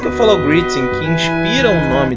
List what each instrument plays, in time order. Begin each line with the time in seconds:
0.00 tuba B3, horn F#4, trumpet B4, oboe D#5
1.04 tuba E3, horn E4, oboe G#5
1.60 horn D#4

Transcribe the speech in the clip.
que eu falar o greeting que inspira o nome